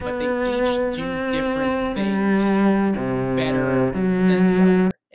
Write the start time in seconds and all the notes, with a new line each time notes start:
0.00 B3
0.97 C4
1.95 G3
2.96 C3
3.93 F#3